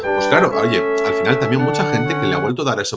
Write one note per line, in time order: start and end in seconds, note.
0.00 0.49 G3
0.00 0.49 D4
0.00 0.48 B4
0.00 0.50 G5
0.49 1.55 A3
0.49 1.56 C#4
0.49 2.50 A4
0.49 1.58 E5
1.55 2.50 D3
1.55 2.04 D4
1.55 2.50 F#5
2.04 2.50 C#4